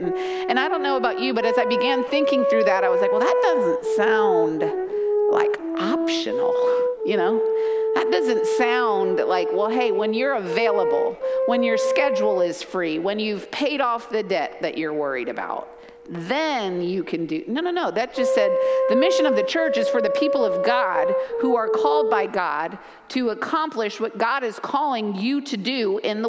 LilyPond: \new Staff \with { instrumentName = "horn" } { \time 4/4 \tempo 4 = 86 fis'2 b'4 cis''4 | b'4. a'4 gis'16 fis'16 gis'4 | e'4 b'4 a'2~ | a'2. ais'4 |
c''2 ais'2~ | ais'1~ | ais'2 c''2 | cis''2 c''8 ais'8 a'4 | }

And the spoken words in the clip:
And, and I don't know about you, but as I began thinking through that, I was like, well, that doesn't sound like optional, you know? That doesn't sound like, well, hey, when you're available, when your schedule is free, when you've paid off the debt that you're worried about, then you can do. No, no, no. That just said the mission of the church is for the people of God who are called by God to accomplish what God is calling you to do in the